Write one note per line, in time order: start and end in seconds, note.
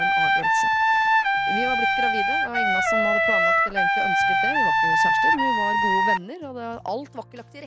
0.00 0.41 G5
0.42 1.24 A5
1.24 2.47 G5
2.53 2.86 F#5
2.86 3.68 E5
3.75 4.54 G5
4.54 5.36 A5
5.38 6.18 A#5